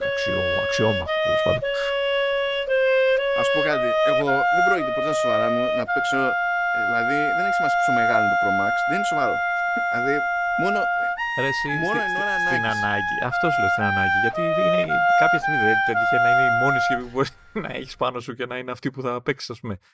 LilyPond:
\new Staff \with { instrumentName = "clarinet" } { \time 4/4 \tempo 4 = 113 cis''2 dis''4 cis''4~ | cis''4 c''4 cis''4 dis''4 | f''4 dis''2 f''4~ | f''1~ |
f''1~ | f''4 ais''4 gis''2~ | gis''4 f''4 g''4 dis''4 | f''4 g''4 f''2 | }